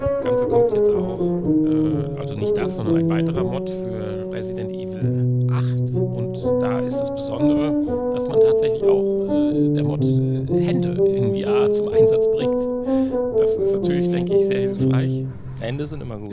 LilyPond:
\new Staff \with { instrumentName = "tuba" } { \time 4/4 \tempo 4 = 126 cis'8 b8 ais8 gis8 fis8 f8 dis4 | cis4 gis8 fis8 e4 fis4~ | fis2~ fis8 b,4.~ | b,8 fis4 b4 cis'4 d'8~ |
d'8 b4 a4 g4 d'8 | d4 c4 f4 g4 | gis4 a4 b4 c'8 b8 | a8 g8 f4 g4 c4 | }